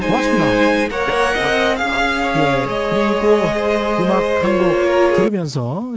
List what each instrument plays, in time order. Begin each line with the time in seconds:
0.00 cello G#3, viola D#4, violin C5 G#5
0.90 cello A#3, viola A#4, violin C#5 F#5
1.34 cello C4, violin D#5
1.76 cello C#4, viola G#4, violin F5
2.22 violin C#5
2.67 cello G#3, violin D#5
3.56 violin C5
4.42 cello A#3, viola F4, violin C#5
4.86 violin A#4
5.09 violin G#4